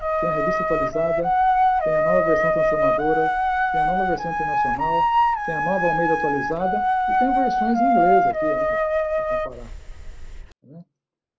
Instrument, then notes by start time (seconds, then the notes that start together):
flute
0.00 D#5
0.91 E5
1.22 F#5
1.80 D#5
2.98 F#5
4.17 G#5
4.78 A#5
5.35 G#5
6.58 F#5
7.74 F5
8.32 D#5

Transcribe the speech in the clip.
tem a revista atualizada, tem a nova versão transformadora, tem a nova versão internacional, tem a nova Almeida atualizada e tem versões em inglês aqui ainda, para comparar. Né?